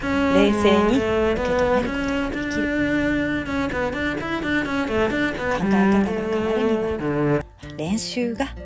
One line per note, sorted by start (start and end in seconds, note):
0.01 0.47 C#4
0.47 0.93 G#3
0.94 1.36 A3
1.36 1.83 B3
1.85 2.31 C#4
2.33 3.46 D4
3.46 3.69 C#4
3.72 3.93 B3
3.93 4.16 D4
4.20 4.42 E4
4.42 4.65 D4
4.65 4.88 C#4
4.88 5.10 A3
5.10 5.33 D4
5.37 5.60 B3
5.61 6.06 G3
6.06 6.99 A3
6.99 7.41 D3